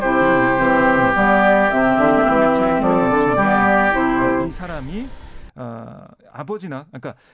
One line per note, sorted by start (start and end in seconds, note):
0.00 0.58 C3
0.00 0.59 E4
0.00 2.80 G4
0.00 1.12 C5
0.58 1.14 E3
0.58 1.13 C4
1.13 1.71 G3
1.13 1.69 B3
1.13 1.70 D5
1.70 1.97 C3
1.70 3.39 C4
1.70 2.82 E5
1.97 2.25 D3
2.27 2.81 E3
2.81 3.09 F3
2.81 3.36 A4
2.81 3.94 D5
3.10 3.36 D3
3.36 3.92 G3
3.36 3.91 B3
3.36 4.48 G4
3.91 4.50 C3
3.91 4.47 E4
3.91 4.50 C5